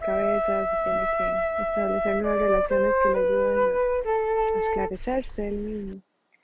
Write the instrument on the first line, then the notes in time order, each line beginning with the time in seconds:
flute
0.00 E5
2.23 D5
2.69 C5
3.13 B4
4.04 A4